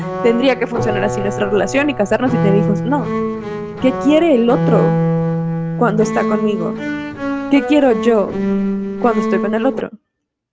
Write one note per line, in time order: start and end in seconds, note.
0.00 0.75 F#3
0.77 2.27 B2
2.28 3.03 E3
3.04 3.41 A3
3.41 3.79 G#3
3.80 4.50 F#3
4.50 6.00 E3
6.02 6.77 A3
6.78 7.15 D4
7.16 7.53 C#4
7.53 7.89 B3
7.89 8.27 A3
8.31 9.04 G3
9.04 9.79 A3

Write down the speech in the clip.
tendría que funcionar así nuestra relación y casarnos y tener hijos. No. ¿Qué quiere el otro cuando está conmigo? ¿Qué quiero yo cuando estoy con el otro?